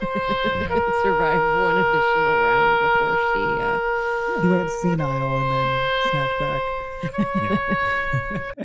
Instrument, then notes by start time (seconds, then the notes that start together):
oboe
0.00 C5
0.69 A#4
4.98 C5
7.12 C#5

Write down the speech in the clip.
Okay. Yeah. survive one additional round before she. Uh, he went senile and then snapped back. yeah.